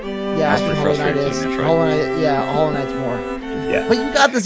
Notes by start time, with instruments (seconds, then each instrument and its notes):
0.00 cello G3, viola B3, violin G4 D5
0.87 cello C4, viola C4, violin E5
1.72 cello C3
2.56 cello B3
3.40 cello A3, violin A4 F#5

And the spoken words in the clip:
yeah, I, I think Hollow Knight is Metroid. Hollow Knight. Yeah, Hollow Knight's more difficult. Yeah. But you got this.